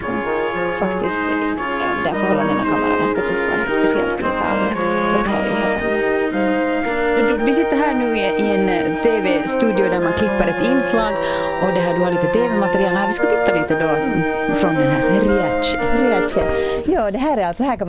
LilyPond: <<
  \new Staff \with { instrumentName = "trumpet" } { \time 4/4 \tempo 4 = 114 cis''2 c''4 cis''4 | dis''8 cis''8 c''4 ais'2 | c''4 cis''4 dis''2 | f''2 g''2~ |
g''2. gis''4~ | gis''4 ais''2 a''8 ais''8 | a''4 f''4 g''2~ | g''4 f''2 dis''4 | }
  \new Staff \with { instrumentName = "horn" } { \time 4/4 gis'1 | ais'4 gis'2 g'8 f'8 | dis'4 f'4 dis'4 g'4 | c''4 ais'2.~ |
ais'2 c''2 | cis''2 c''2~ | c''4 d''4 ais'2 | c''2 ais'8 gis'8 g'4 | }
  \new Staff \with { instrumentName = "cello" } { \time 4/4 f'2 dis'4 f'4 | dis'2 f'4 dis'8 cis'8 | c'8 ais8 gis4 ais4 dis'4~ | dis'4 d'4 dis'2~ |
dis'2. f'4~ | f'4 g'2 f'4~ | f'2 dis'2~ | dis'2 d'4 ais4 | }
  \new Staff \with { instrumentName = "bassoon" } { \time 4/4 cis8 dis8 f8 fis8 gis4 cis4 | g4 gis4 cis4 dis4 | gis8 g8 f4 g4 dis4 | gis4 ais4 dis2~ |
dis4 dis'8 d'8 c'8 ais8 gis8 g8 | f4 e2 f4~ | f4 ais4 dis4 dis'8 d'8 | c'8 ais8 gis4 ais4 dis4 | }
>>